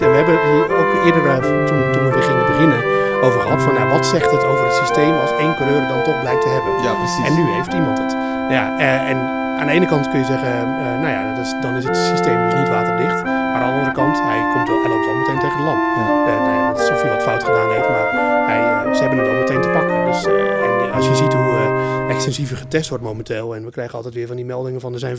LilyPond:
<<
  \new Staff \with { instrumentName = "trumpet" } { \time 4/4 \tempo 4 = 86 c''4 d''4 e''4 d''4~ | d''4 c''4 f''4 g''4~ | g''4 a''2 g''4~ | g''1~ |
g''4 f''2 g''4 | a''4 ais''4 a''2 | g''4 f''2 dis''4 | d''8 dis''16 f''16 d''4 c''2 | }
  \new Staff \with { instrumentName = "horn" } { \time 4/4 a'4 b'4 c''2 | b'4 g'4 c''4 d''4 | c''1~ | c''1~ |
c''1~ | c''2. d''4~ | d''4 c''4 d''4. c''8~ | c''4 b'4 g'2 | }
  \new Staff \with { instrumentName = "trombone" } { \time 4/4 e'4 f'4 g'4 a'4 | g'8 f'8 e'4 f'2 | e'4 f'2 e'4~ | e'1~ |
e'4 a'2 e'4 | f'4 g'4 f'2 | g'4 f'8 dis'8 d'4 dis'8 g'8 | gis'8 d'8 g'8 f'8 dis'2 | }
  \new Staff \with { instrumentName = "tuba" } { \time 4/4 a4 g8 f8 d8 c8 f8 d8 | g4 c4 a4 ais4 | c'8 ais8 a8 g8 f4 c'4~ | c'1~ |
c'4 f2 c'4 | d'4 e'4 f'8 e'8 d'8 c'8 | ais4 a4 b4 c'4 | f4 g4 c2 | }
>>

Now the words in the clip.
En we hebben hier ook eerder, eh, toen, toen we weer gingen beginnen, over gehad. Van, nou, wat zegt het over het systeem als één coureur dan toch blijkt te hebben? Ja, precies. En nu heeft iemand het. Ja, eh, en aan de ene kant kun je zeggen, eh, nou ja, dat is, dan is het systeem dus niet waterdicht. Maar aan de andere kant, hij, komt wel, hij loopt wel meteen tegen de lamp. Ja. Eh, nou ja, dat is of hij wat fout gedaan heeft, maar hij, eh, ze hebben hem wel meteen te pakken. Dus, eh, en die- als je ziet hoe eh, extensiever getest wordt momenteel, en we krijgen altijd weer van die meldingen van er zijn